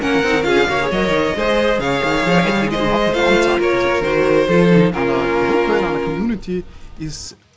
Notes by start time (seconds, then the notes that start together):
0.00 A#3 C#4 A#4 F#5
0.23 C4 D#4
0.43 C#4 F4 G#4 F5
0.68 A#3 F#4 C#5
0.81 G#4
0.91 F#3 A#4 D#5
1.08 D#3
1.35 G#3 G#4 C5
1.79 C#3 C#5 F5
2.03 D#3
2.25 F3
2.44 G3
2.69 G#3 C5 D#5
3.12 A3 F4 F5
3.57 A#3 A#4 C#5
4.02 D#3 F#4 C5
4.48 F3 F4 A4
4.70 D#4
4.93 A#3 C#4 F4 A#4